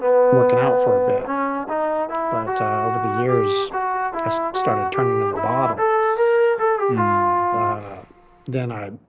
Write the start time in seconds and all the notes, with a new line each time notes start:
0.00 B3
1.26 C#4
1.68 D#4
2.08 E4
2.46 F#4
3.27 G4
3.73 F#4
4.13 E4
4.54 F#4
4.93 G4
5.35 E4
5.77 A4
6.17 A#4
6.58 A4
6.79 G4
6.97 F4